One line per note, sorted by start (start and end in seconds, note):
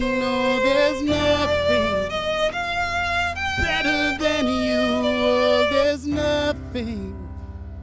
0.00 1.04 C5
1.06 2.09 D5
2.09 2.51 D#5
2.52 3.35 F5
3.35 4.18 G5
4.19 5.02 D#5
5.02 5.85 D5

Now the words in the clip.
No, there's nothing better than you. Oh, there's nothing.